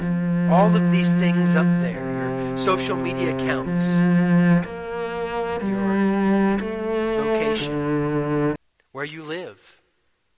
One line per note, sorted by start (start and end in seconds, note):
0.00 1.93 F3
1.93 3.65 C3
3.65 4.63 F3
4.64 5.60 A#3
5.60 6.59 G3
6.59 7.58 A3
7.59 8.56 D3